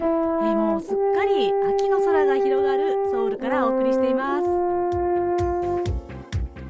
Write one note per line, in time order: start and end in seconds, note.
0.00 0.84 E4
0.87 3.39 G4
3.39 4.23 C4
4.27 5.92 F4